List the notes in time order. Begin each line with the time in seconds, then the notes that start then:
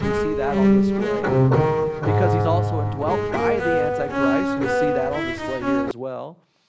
0.00 G#3
0.51 G3
1.00 G#3
1.28 C3
1.55 D#3
2.04 G#2
3.08 G#3
3.35 A#3
3.58 B3
4.10 C#4
4.63 B3
5.13 E4
5.38 D#4
5.61 C#4